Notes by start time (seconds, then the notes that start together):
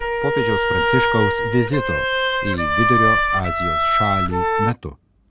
0.00 A#4
1.71 C5
2.57 D5
3.43 E5
4.31 A4